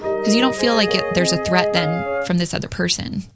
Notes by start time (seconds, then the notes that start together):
0.00 G3 D#4 A#4 D#5
0.56 G#3 G#4 C5
0.86 A#3 C#5
1.15 C4 D#5
1.44 G#3
1.72 C#4 F5
2.03 C#5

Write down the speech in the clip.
because you don't feel like it, there's a threat then from this other person.